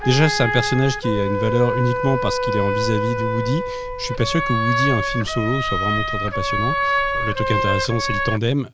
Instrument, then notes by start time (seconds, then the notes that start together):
oboe
0.00 G#4
1.02 B4
4.18 C#5
5.26 D#5
6.31 C#5
7.34 C5
7.88 C#5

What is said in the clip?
Déjà, c'est un personnage qui a une valeur uniquement parce qu'il est en vis-à-vis de Woody. Je suis pas sûr que Woody, un film solo, soit vraiment très très passionnant. Le truc intéressant, c'est le tandem.